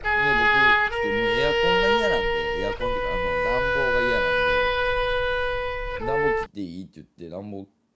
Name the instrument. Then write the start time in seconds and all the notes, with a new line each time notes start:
oboe
0.03 G#4
0.91 A#4
2.79 B4
6.00 A4